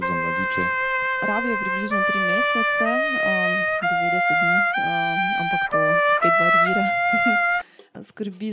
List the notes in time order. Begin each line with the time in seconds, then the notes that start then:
0.01 C5
1.90 D5
2.85 D#5
3.82 F5
4.73 G5
5.71 D5
6.20 E5
6.66 F5